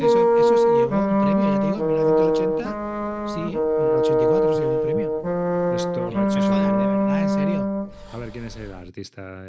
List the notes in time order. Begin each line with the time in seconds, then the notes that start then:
0.00 A#3
0.90 G3
1.76 D#3
2.63 G#3
3.52 D#3
5.23 F3
6.13 G3